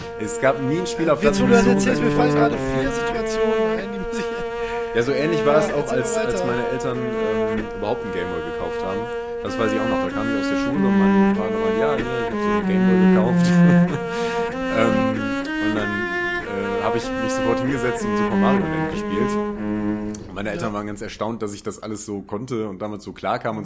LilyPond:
\new Staff \with { instrumentName = "cello" } { \time 4/4 \tempo 4 = 95 ais2 g4 d4 | c8 ais8 a4 ais2 | a4 ais2 a4 | ais2. c'4 |
cis'4 g4 a4 ais8 gis8 | fis4 f4 ais4 c'4 | cis'8 dis'8 f'4 ais4 c'4 | ais8 gis8 g8 dis8 gis4 gis,4 | }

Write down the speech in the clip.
es gab nie ein Spiel, auf das Jetzt, ich wo mich das so sehr erzählst, mir fallen gefreut gerade habe. vier Situationen ein, die muss ich. Ja, so ähnlich war Ja, es auch, als, als meine Eltern ähm, überhaupt einen Gameboy gekauft haben. Das weiß ich auch noch. Da kam ich aus der Schule und mein Vater meinte, ja, hier, ich habe so einen Gameboy gekauft. ähm, Und dann äh, habe ich mich sofort hingesetzt und Super Mario Land gespielt. Und meine Eltern Ja. waren ganz erstaunt, dass ich das alles so konnte und damit so klar kam und